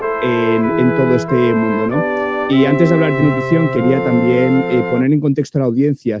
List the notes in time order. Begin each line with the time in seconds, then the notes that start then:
0.00 A3 E4 A4 C5
0.61 E3 G#4 B4
1.28 A3 A4 C5
1.90 B3 D4 G4 D5
2.52 C4 E5
3.18 C3
3.77 F3 A4 F5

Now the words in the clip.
en, en todo este mundo, ¿no? Y antes de hablar de nutrición, quería también eh, poner en contexto a la audiencia